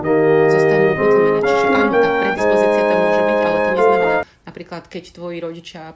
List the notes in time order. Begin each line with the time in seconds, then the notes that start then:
0.00 D#3 A#3 G4 D#5
0.95 G#3 C4 G#4
1.42 C#4 F5
1.68 C4
1.90 A#3 A#4 G5
2.36 G#3 D#4 C5 G#5
3.75 A3 F4 F5
4.04 D#4